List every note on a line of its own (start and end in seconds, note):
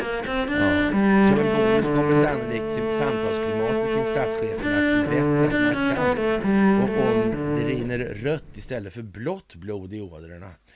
0.00 0.23 A#3
0.26 0.47 C4
0.47 0.92 D4
0.92 1.36 G3
1.36 1.82 A3
1.82 2.28 D3
2.29 4.58 A3
4.62 5.05 D4
5.05 5.51 D3
5.51 5.73 D4
5.73 5.96 C#4
5.96 6.16 B3
6.16 6.39 A3
6.43 6.86 G3
6.86 7.32 A3
7.33 7.79 D3